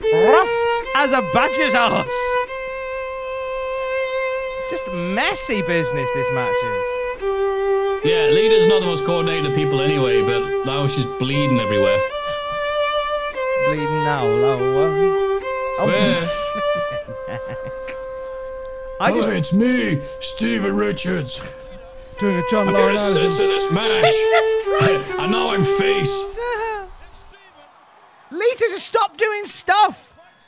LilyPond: \new Staff \with { instrumentName = "violin" } { \time 4/4 \tempo 4 = 73 a'8 ais'8 c''4. b'8 c''4~ | c''2~ c''8. b'4~ b'16~ | b'8. g'4 a'4 g'4~ g'16~ | g'4.~ g'16 c''4 d''4~ d''16~ |
d''16 c''8 ais'8 gis'8 g'4 c''4 d''16~ | d''8. c''2.~ c''16~ | c''2. b'4 | g'4 a'4 g'8 fis'8 g'4 | }